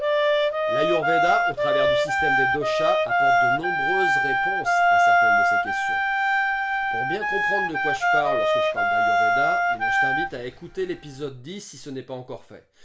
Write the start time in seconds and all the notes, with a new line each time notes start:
0.00 D5
0.51 D#5
1.01 F5
1.56 D5
2.07 G5
2.60 D#5
3.07 F5
3.62 G5
4.64 F5
5.64 G5
7.19 G#5
7.73 G5
8.00 F5
8.23 D#5
8.74 F5
9.78 G5